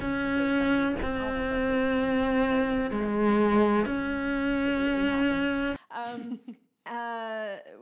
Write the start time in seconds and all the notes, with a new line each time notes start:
0.00 C#4
1.02 C4
2.90 G#3
3.85 C#4